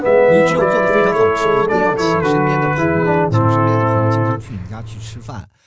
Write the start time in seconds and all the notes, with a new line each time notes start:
0.00 G#3 B3 B4 E5
0.30 E3
0.57 F#3 E4 D5
0.87 G#3
1.12 A3 A4 C#5
1.41 G#3
1.68 F#3 D4 D5
1.96 E3 E4 C#5
2.20 D3 F#4 B4
2.76 E3 E4 G#4
3.04 D4
3.29 A2 C4 E4 A4